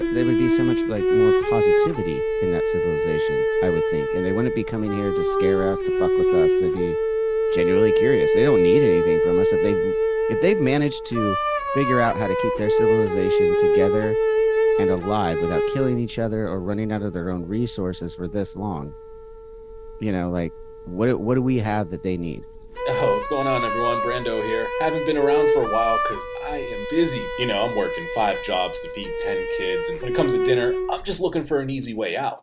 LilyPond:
\new Staff \with { instrumentName = "viola" } { \time 4/4 \tempo 4 = 62 e'4 fis'8 gis'8 a'2~ | a'4 g'4 fis'4 a'4~ | a'2.~ a'8 d''8 | cis''8 b'8 a'8 gis'4 a'4 gis'8~ |
gis'8 a'2.~ a'8~ | a'2.~ a'8 b'8 | cis''4 b'4 a'8 d''8 b'4~ | b'2 ais'4 fis'4 | }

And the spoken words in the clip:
They would be so much like more positivity in that civilization, I would think, and they wouldn't be coming here to scare us, to fuck with us. They'd be genuinely curious. They don't need anything from us if they've if they've managed to figure out how to keep their civilization together and alive without killing each other or running out of their own resources for this long. You know, like what what do we have that they need? Oh, what's going on, everyone? Brando here. Haven't been around for a while because I am busy. You know, I'm working five jobs to feed 10 kids, and when it comes to dinner, I'm just looking for an easy way out.